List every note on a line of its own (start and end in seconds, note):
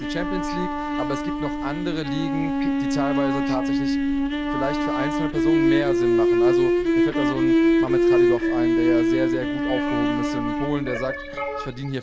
0.00 2.02 D4
2.02 4.30 C#4
4.30 5.32 D4
5.34 5.83 E4
5.83 6.85 F4
6.85 7.10 E4
7.13 7.35 D4
7.35 7.86 E4
7.88 8.39 F4
8.40 9.40 E4
9.40 10.93 D4